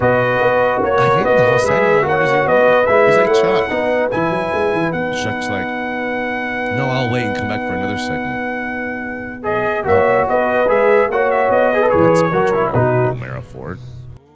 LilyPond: <<
  \new Staff \with { instrumentName = "trumpet" } { \time 4/4 \tempo 4 = 146 dis''2 cis''4 dis''4 | e''4 fis''4 dis''4 e''4 | fis''2 gis''2 | fis''1~ |
fis''1~ | fis''2. dis''4 | e''4 dis''4 e''4 fis''8 e''8 | dis''4 cis''2 b'4 | }
  \new Staff \with { instrumentName = "horn" } { \time 4/4 b'2 cis''4 b'4~ | b'4 cis''4 b'2 | cis''4 b'2.~ | b'1~ |
b'1~ | b'1 | cis''4 b'2 cis''4~ | cis''8 b'4. ais'4 fis'4 | }
  \new Staff \with { instrumentName = "trombone" } { \time 4/4 fis'1 | gis'4 fis'2 e'4~ | e'4 dis'4 e'2 | dis'1~ |
dis'1~ | dis'2. gis'4 | fis'2 gis'4 fis'4~ | fis'8 gis'16 a'16 gis'4 fis'8 e'8 dis'4 | }
  \new Staff \with { instrumentName = "tuba" } { \time 4/4 b,4 b4 ais4 b8 ais8 | gis4 ais4 b4 gis4 | a4 b4 e8 fis8 gis8 e8 | b1~ |
b1~ | b1 | ais4 b4 gis4 ais4 | b4 e4 fis4 b,4 | }
>>